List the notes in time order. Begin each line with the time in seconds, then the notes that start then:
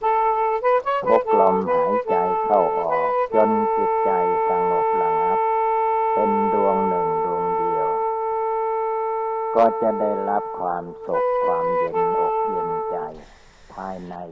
0.01 A4
0.61 B4
0.83 C#5
1.03 B4
1.23 A4
1.64 B4
2.04 A4
2.88 B4
3.29 A4
11.10 B4
11.90 A4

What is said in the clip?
ทุกลมหายใจเข้าออก จนจิตใจสงบระงับเป็นดวงหนึ่งดวงเดียวก็จะได้รับความสุขความเย็นอกเย็นใจภายใน